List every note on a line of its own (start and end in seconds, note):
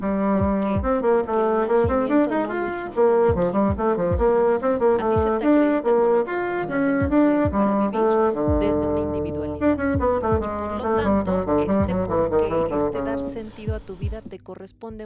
0.01 0.82 G3
0.82 1.02 C4
1.02 1.22 A#3
1.26 1.67 A3
1.67 1.88 A#3
1.88 2.08 C4
2.08 2.29 D4
2.29 2.48 D#4
2.48 2.90 F4
2.95 3.34 A#3
3.34 3.52 F3
3.52 3.73 G3
3.77 3.96 A3
3.96 4.17 F3
4.18 4.59 A#3
4.61 4.79 C4
4.79 4.99 A#3
4.99 5.41 A3
5.41 5.83 D4
5.83 6.24 A#3
6.26 6.67 F4
6.68 7.09 C#4
7.09 7.50 D4
7.51 7.92 G3
7.92 8.33 A3
8.33 9.58 D3
9.59 9.76 D4
9.76 9.97 C#4
9.99 10.20 B3
10.22 10.39 A3
10.39 10.81 G#3
10.82 11.03 A3
11.03 11.24 G3
11.25 11.45 F#3
11.45 11.66 D3
11.66 11.87 G3
11.87 12.08 F#3
12.08 12.29 E3
12.29 12.48 D#3
12.48 12.69 E3
12.69 12.90 D3
12.92 13.34 C#3